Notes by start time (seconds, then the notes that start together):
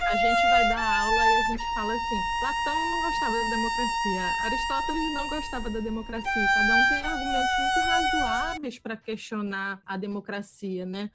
0.00 F5
0.76 A5
1.58 A#5
6.24 G5
7.02 F#5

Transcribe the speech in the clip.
A gente vai dar aula e a gente fala assim: Platão não gostava da democracia, Aristóteles não gostava da democracia. Cada um tem argumentos muito razoáveis para questionar a democracia democracia, né?